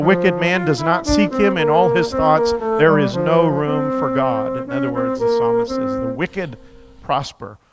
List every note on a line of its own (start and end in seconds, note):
0.00 0.52 F3
0.52 0.77 F4
0.77 1.03 E4
1.05 1.30 D4
1.30 1.55 C4
1.56 2.08 A#3
2.10 2.34 C4
2.34 2.58 A#3
2.58 2.84 A3
2.86 3.12 G3
3.12 3.63 F3
3.64 4.66 C4
4.66 4.92 C#4
4.93 5.18 C4
5.18 5.66 A#3
5.66 6.18 C4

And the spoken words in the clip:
wicked man does not seek him. In all his thoughts, there is no room for God. In other words, the psalmist says, the wicked prosper.